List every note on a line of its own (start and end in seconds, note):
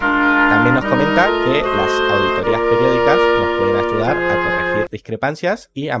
0.00 0.80 G#3
0.00 0.81 D4
0.00 0.80 F4
0.00 0.79 A#4
0.80 1.21 G3
0.80 1.22 D#4
0.80 1.61 A#4
0.80 2.42 D#5
1.22 2.43 A3
1.22 1.59 F4
1.59 2.41 F#4
1.59 2.42 C5
2.42 4.06 A#3
2.42 4.87 F4
2.42 4.04 A#4
2.42 4.04 D5
4.05 4.87 F3
4.05 4.86 G#4
4.05 4.87 C5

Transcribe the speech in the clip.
También nos comenta que las auditorías periódicas nos pueden ayudar a corregir discrepancias y a